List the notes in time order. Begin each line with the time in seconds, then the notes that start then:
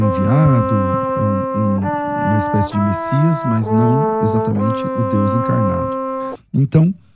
0.00 C4
1.82 D4
2.70 E4
3.64 A3
4.55 C4